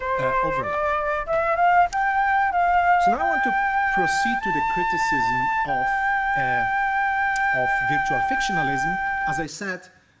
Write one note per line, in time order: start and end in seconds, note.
0.00 0.63 C5
0.63 1.26 D5
1.26 1.56 E5
1.56 1.87 F5
1.92 2.51 G5
2.51 3.15 F5
3.18 4.40 G5
4.40 5.66 A5
5.67 9.46 G5